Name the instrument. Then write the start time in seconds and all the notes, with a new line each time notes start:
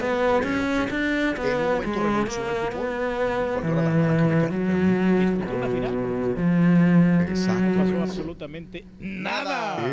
cello
0.00 B3
0.43 C#4
0.90 D4
1.36 B3
1.84 G#3
2.26 A#3
2.71 B3
3.62 E3
4.49 F#3
5.45 B2
6.36 F3
7.25 F#3